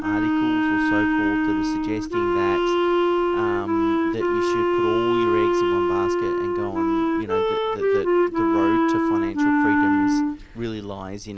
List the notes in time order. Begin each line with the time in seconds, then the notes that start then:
0.00 D#4
2.10 F4
3.63 E4
4.17 F4
6.71 E4
7.26 A4
7.78 G4
8.02 F4
8.31 E4
9.32 D4